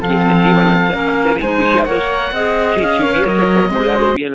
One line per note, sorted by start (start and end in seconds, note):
0.00 0.92 F3
0.00 0.92 C4
0.00 0.92 A4
0.00 1.39 F5
0.92 1.39 A#3
0.92 1.38 C#4
0.92 1.39 A#4
1.39 1.85 G#3
1.39 1.86 D#4
1.39 1.86 C5
1.39 1.85 G#5
1.85 2.31 A#3
1.85 2.32 A#4
1.85 2.32 C#5
1.85 2.77 F#5
2.31 2.77 C4
2.31 3.01 G#4
2.31 3.01 D#5
2.78 3.24 C#4
2.78 3.27 F5
3.01 3.12 A#4
3.01 3.70 C#5
3.12 3.24 B4
3.24 3.69 F#3
3.24 3.70 A#4
3.24 4.16 D#5
3.69 4.15 G#3
3.69 3.95 G#4
3.69 4.16 C5
3.95 4.16 F#4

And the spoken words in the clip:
quienes iban a ser enjuiciados si se hubiese formulado bien